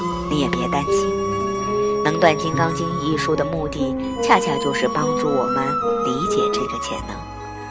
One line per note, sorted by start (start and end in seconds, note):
0.00 0.83 F3
0.85 1.66 G3
1.66 2.49 G#3
2.52 3.33 C#3
3.33 3.75 C#4
3.78 4.16 C4
4.16 4.99 A#3
5.00 5.81 B3
5.81 6.23 A#3
6.25 6.67 G#3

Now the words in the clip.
你也别担心。《能断金刚经》一书的目的，恰恰就是帮助我们理解这个潜能、